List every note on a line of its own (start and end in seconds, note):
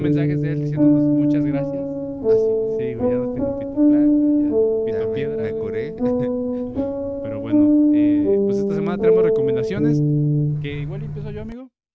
0.00 0.75 D3
0.76 1.50 D4
1.50 2.22 C#4
2.22 2.97 A3
2.99 3.36 B3
3.38 3.74 C#4
3.74 4.49 D4
4.49 5.99 A3
5.99 6.74 B3
6.75 7.49 C#4
7.49 8.23 D4
8.23 8.98 G3
8.99 9.74 A3
9.76 10.51 D3